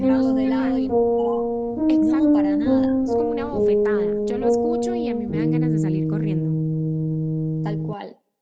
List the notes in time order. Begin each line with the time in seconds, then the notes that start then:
0.00 C4
0.89 A#3
1.76 D#4
2.20 D4
2.65 C4
3.07 A#3
3.53 G#3
4.41 A#3
5.29 D#3